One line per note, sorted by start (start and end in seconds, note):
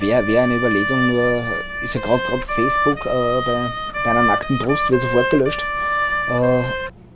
0.00 1.95 D5
1.95 2.44 C5
2.47 2.95 D5
2.95 3.93 D#5
3.93 4.41 D5
4.41 4.65 D#5
4.68 4.91 D5
4.91 5.41 C5
5.45 6.41 D5
6.41 6.90 C5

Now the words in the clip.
Wäre wär eine Überlegung, nur ist ja gerade Facebook äh, bei, bei einer nackten Brust wird sofort gelöscht. Äh,